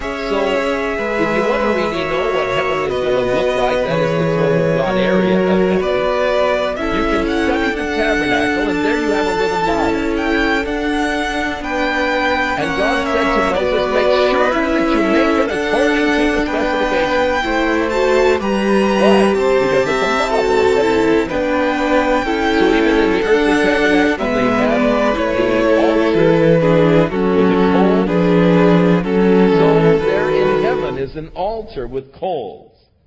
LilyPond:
<<
  \new Staff \with { instrumentName = "violin" } { \time 4/4 \tempo 4 = 62 e''2. dis''4 | cis''2 d''4 e''8 fis''16 g''16 | fis''4 a''4. g''8 fis''4 | g''4 fis''8 e''8 d''4 e''4 |
fis''4 g''4. a''8 ais''4 | a''2 g''2 | fis''4 e''8 d''8 cis''4 b'4 | a'4 b'4 a'4 b'4 | }
  \new Staff \with { instrumentName = "violin" } { \time 4/4 cis''4 b'4 cis''4 b'4~ | b'4 ais'4 b'4 a'4~ | a'1 | b'4 cis''4 b'4. a'8~ |
a'4 b'4 c''4 b'4 | c''8 e''8 a'4 b'4 a'4~ | a'4 b'4. a'4 gis'8 | fis'4 gis'4 a'2 | }
  \new Staff \with { instrumentName = "viola" } { \time 4/4 gis'2 fis'2 | gis'4 fis'2 e'4 | d'2 e'4 d'4~ | d'4 cis'4 fis'4 e'4 |
d'2 e'8 fis'8 g'4~ | g'4 fis'8 e'8 d'4 e'4 | d'4 b4 e'4. d'8 | cis'4 d'4 cis'4 fis'4 | }
  \new Staff \with { instrumentName = "cello" } { \time 4/4 cis'4 gis4 ais4 b4 | e4 fis4 b4 cis'4 | d'2 cis'4 d'4 | b4 ais4 b4 cis'4 |
d'4 b4 a4 g4 | c'2 b4 cis'4 | d'4 gis4 a4 e4 | fis4 f4 fis8 e8 dis4 | }
>>